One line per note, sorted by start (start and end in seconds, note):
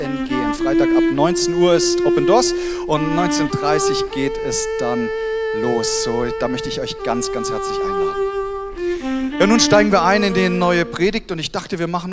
0.00 0.29 C4
0.29 0.58 D4
0.58 1.15 E4
1.15 2.90 F4
2.94 3.49 D4
3.49 4.07 G4
4.10 6.98 A4
6.98 8.73 G4
8.76 9.00 F4
9.00 9.29 C4
9.31 9.89 D4
9.89 11.05 A#3